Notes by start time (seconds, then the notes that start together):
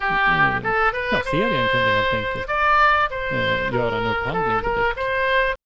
0.00 G4
0.63 A4
0.93 B4
1.25 C5
2.47 D5
3.10 C5
3.71 A#4
4.32 A4
4.62 A#4
4.96 C5